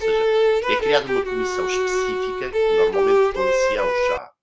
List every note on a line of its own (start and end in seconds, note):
0.00 0.62 A4
0.62 0.80 B4
0.80 1.01 A4
1.07 1.25 G4
1.25 2.51 F#4
2.52 2.92 A4
2.92 3.34 G4
3.34 3.76 C5
3.76 4.18 B4